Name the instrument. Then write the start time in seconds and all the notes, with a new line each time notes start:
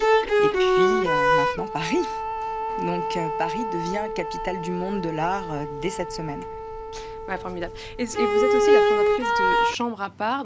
violin
0.00 A4
0.28 G#4
0.54 F#4
1.04 B4
1.56 A4
8.14 G#4
9.20 A#4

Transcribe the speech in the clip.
Et puis euh, maintenant, Paris. Donc euh, Paris devient capitale du monde de l'art euh, dès cette semaine. Ouais, formidable. Et, vous êtes aussi la fondatrice de Chambre à part.